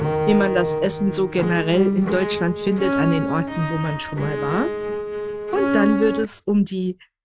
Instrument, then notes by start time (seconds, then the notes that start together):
double bass
0.00 D#3
1.41 G#3
1.72 G3
2.09 G#3
2.77 C#4
3.47 D#4
4.18 G#3
5.54 C#4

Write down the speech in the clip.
wie man das Essen so generell in Deutschland findet an den Orten, wo man schon mal war. Und dann wird es um die